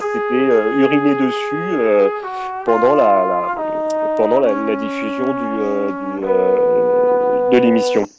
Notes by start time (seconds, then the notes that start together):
0.00 G#4
2.22 F#4
2.67 F4
3.56 D#4
4.43 C#4
6.22 B3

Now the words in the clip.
s'était euh, uriné dessus euh, pendant la, la pendant la, la diffusion du, euh, du euh, de l'émission.